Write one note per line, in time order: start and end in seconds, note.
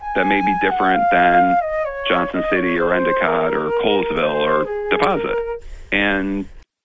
0.00 0.69 G#5
0.69 0.93 F#5
0.93 1.61 F5
1.61 1.84 D#5
1.84 2.31 C#5
2.33 2.55 D#5
2.55 2.78 C#5
2.79 3.25 C5
3.25 4.18 A#4
4.20 4.64 C5
4.64 5.11 G#4
5.13 5.60 A#4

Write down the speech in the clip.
that may be different than Johnson City or Endicott or Colesville or Deposit, and